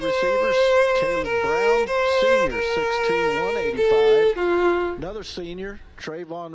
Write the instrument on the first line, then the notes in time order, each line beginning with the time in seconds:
violin
0.00 C5
1.24 A#4
1.86 C5
2.49 A#4
3.77 A4
4.36 F4